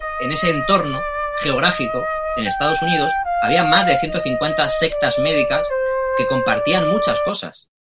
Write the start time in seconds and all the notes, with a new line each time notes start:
0.00 D#5
0.78 D5
1.62 D#5
2.44 G5
3.24 F5
4.06 D#5
4.89 D5
5.70 C5
6.50 D5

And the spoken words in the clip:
en ese entorno geográfico, en Estados Unidos, había más de 150 sectas médicas que compartían muchas cosas.